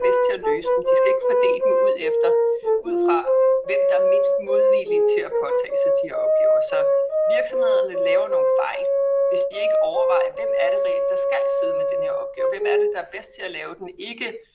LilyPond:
\new Staff \with { instrumentName = "horn" } { \time 4/4 \tempo 4 = 148 b'4 a'8 b'8 c''4 b'4 | c''4 ais'4. a'8 f'4 | c''4 cis''2 c''4 | gis'4 ais'8 b'8 cis''4 dis''4~ |
dis''8 cis''4 dis''4 c''4 cis''8~ | cis''8 c''4 cis''2 dis''8~ | dis''8 c''4 cis''2~ cis''8~ | cis''2~ cis''8 c''8 gis'4 | }